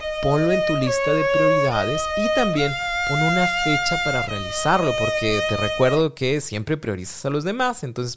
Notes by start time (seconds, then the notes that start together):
0.00 D#5
0.86 C#5
1.71 D#5
2.56 F5
4.28 D#5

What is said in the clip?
ponlo en tu lista de prioridades y también pon una fecha para realizarlo, porque te recuerdo que siempre priorizas a los demás, entonces